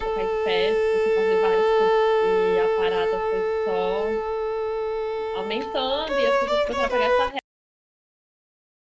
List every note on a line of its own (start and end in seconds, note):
0.00 6.06 A4
6.08 6.47 C#5
6.47 6.68 D5
6.72 6.90 C#5
6.90 7.30 B4